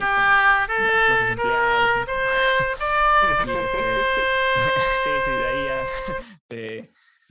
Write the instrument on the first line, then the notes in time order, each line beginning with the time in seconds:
oboe
0.00 G4
0.67 A4
1.37 A#4
2.07 C5
2.79 D5
3.46 C5